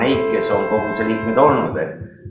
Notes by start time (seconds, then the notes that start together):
0.00 A3 E4 A4 C5